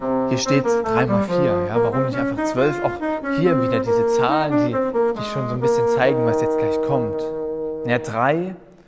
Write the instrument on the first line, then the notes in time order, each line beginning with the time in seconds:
bassoon
0.00 C3
0.44 C4
0.63 A#3
0.83 A3
1.07 G3
1.27 F3
1.73 A#3
1.91 C4
2.11 C#4
2.36 D#4
2.56 F4
3.00 D#4
3.22 C#4
3.43 C4
3.85 A#3
4.27 D#4
4.49 D4
4.72 C4
4.92 A#3
5.14 G#3
5.60 A#3
6.01 D#3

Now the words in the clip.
Hier steht drei mal vier. Ja, warum nicht einfach zwölf? Auch hier wieder diese Zahlen, die, die schon so ein bisschen zeigen, was jetzt gleich kommt. Ja, drei